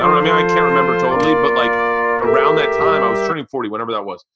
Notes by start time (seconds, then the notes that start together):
0.00 F3 F4 A4 C5
1.09 A#3 A#4 D5
2.22 A3 G4 E5
2.79 G3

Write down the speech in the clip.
I don't. I mean, I can't remember totally, but like around that time, I was turning forty, whenever that was.